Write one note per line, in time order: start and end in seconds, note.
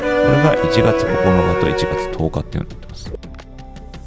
0.00 1.06 B3
0.00 0.53 D4
0.00 1.06 B4
0.00 0.56 D5
0.55 1.07 E4
0.55 2.14 C#5
1.06 2.12 F#3
1.06 2.15 F#4
1.06 2.12 A#4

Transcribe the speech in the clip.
これが1月9日と1月10日っていうのになってます。